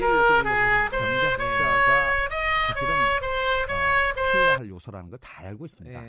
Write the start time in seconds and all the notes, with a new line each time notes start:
0.00 A#4
0.44 G#4
0.92 C5
1.38 C#5
2.30 D#5
2.75 C#5
3.21 C5
3.67 C#5
4.16 C5